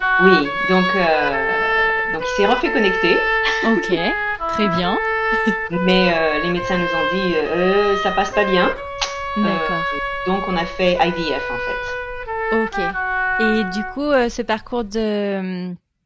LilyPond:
\new Staff \with { instrumentName = "oboe" } { \time 4/4 \tempo 4 = 137 fis'4 cis''4. b'8 a'4~ | a'4 b'4 a'2~ | a'4 gis'4 e'4 a'4~ | a'4 b'4 cis''4 c''4~ |
c''4 dis''2 c''4 | cis''1~ | cis''4 b'2. | a'4 g'8 fis'2~ fis'8 | }